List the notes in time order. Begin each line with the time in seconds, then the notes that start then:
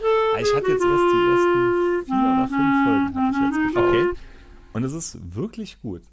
0.00 A4
0.39 G#4
0.61 F#4
0.78 F4
2.07 C4
2.48 C#4
3.11 C4
3.31 C#4
3.50 D#4
3.72 F4